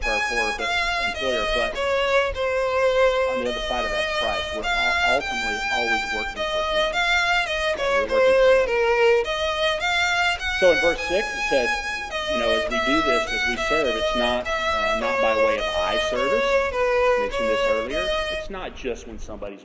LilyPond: \new Staff \with { instrumentName = "violin" } { \time 4/4 \tempo 4 = 104 gis''4 f''4 dis''4 cis''4 | c''2 dis''2 | f''4 g''2 dis''4 | f''4 dis''8 cis''8 c''4 ais'4 |
dis''4 f''4 fis''4 gis''4~ | gis''4 dis''4 e''4 fis''8 e''8 | dis''4 e''4 cis''4 dis''4 | cis''4 b'4 cis''4 dis''4 | }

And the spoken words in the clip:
for our employer, but, employer, but on the other side of that's Christ. We're ultimately always working for Him. Okay, we're working for Him. So in verse 6, it says, you know, as we do this, as we serve, it's not, uh, not by way of eye service. I mentioned this earlier. It's not just when somebody's